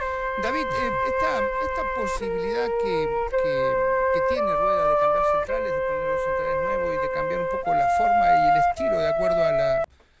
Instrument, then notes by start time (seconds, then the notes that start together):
flute
0.00 C5
2.20 A#4
3.31 C5
4.35 D5
5.47 C5
7.64 F5
8.76 E5